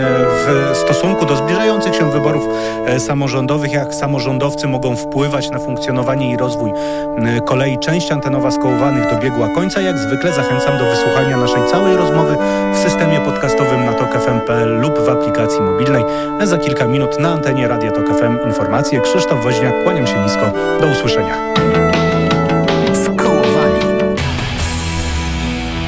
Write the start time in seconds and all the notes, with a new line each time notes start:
0.00 E3 B3 G#4 E5
0.51 E4 D5
1.03 A3 A4 C#5
2.10 A2
3.15 D3 D4 F#5
8.14 D4
8.67 E5
9.21 F#5
9.71 C#4
10.26 B3 C#4 C#5
10.79 A#3
11.31 B3 D4 F#4
11.82 A3
12.37 G3 B4
12.91 E5
13.40 A3 C#4 A4
14.44 D3 D4 F#5
17.89 D4
18.40 C#4
18.93 B3 B4
19.46 A3
20.00 G3 E5
20.52 E3 G4 F#5
20.78 G5
21.03 A3 A4 E5
22.08 A2 C#4
22.64 G4
23.13 D3 A3 F#4 D5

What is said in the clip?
w stosunku do zbliżających się wyborów e, samorządowych, jak samorządowcy mogą wpływać na funkcjonowanie i rozwój e, kolei. Część antenowa skołowanych dobiegła końca. Jak zwykle zachęcam do wysłuchania naszej całej rozmowy w systemie podcastowym na tok.fm.pl lub w aplikacji mobilnej. Za kilka minut na antenie Radia Tok FM informacje. Krzysztof Woźniak, kłaniam się nisko. Do usłyszenia. Skołowani.